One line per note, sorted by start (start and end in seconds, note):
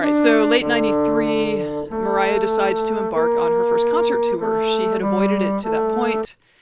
0.00 0.60 D4
0.60 1.85 D3
1.90 3.13 A3
3.13 4.38 A#3
4.39 5.00 A3
5.00 5.62 G3
5.62 6.25 A3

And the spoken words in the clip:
right, so late 93, Mariah decides to embark on her first concert tour. She had avoided it to that point,